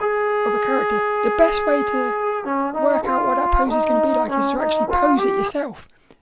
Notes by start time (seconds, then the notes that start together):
0.00 G#4
2.44 C#4
2.73 D#4
3.05 F4
3.70 D#4
4.28 C#4
4.58 D#4
4.90 F4
5.18 G4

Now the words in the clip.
of a character, the best way to work out what that pose is going to be like is to actually pose it yourself.